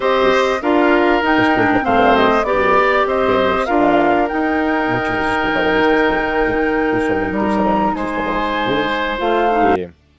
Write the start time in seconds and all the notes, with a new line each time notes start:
0.00 C4 G4 C5 D#5
0.61 D4 F4 A#4 F5
1.22 D#4 G5
1.53 D4
1.81 A3 C4 C5 F5
2.16 D#5
2.43 B3 G4 D5
3.06 C4 C5 D#5
3.66 D4 F4 A#4 F5
4.28 D#4 G5
5.51 D#3
7.31 G3 A#5
7.94 G#3 C5 G#5
9.18 A3 F4 F5
9.50 D#4